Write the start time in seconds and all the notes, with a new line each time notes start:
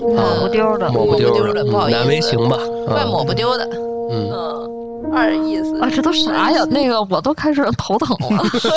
0.00 A#3
0.93 G#3
1.84 A#3
5.03 D#4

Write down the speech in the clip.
抹不丢的。抹不丢的不好意思嗯难为情吧？怪啊抹不丢的。嗯，嗯，二意思啊，这都啥呀？那个我都开始头疼了。